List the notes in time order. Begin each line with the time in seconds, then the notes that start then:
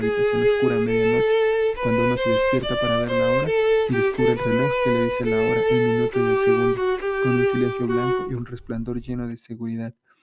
0.00 G#4
0.87 A4
1.76 B4
2.16 C5
2.62 D5
3.07 C5
3.45 A4
3.92 G4
4.17 A4
4.35 B4
5.24 A4
6.12 G4
6.76 F#4
7.01 G4
7.87 F#4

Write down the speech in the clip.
habitación oscura a medianoche, cuando uno se despierta para ver la hora y descubre el reloj que le dice la hora, el minuto y el segundo, con un silencio blanco y un resplandor lleno de seguridad,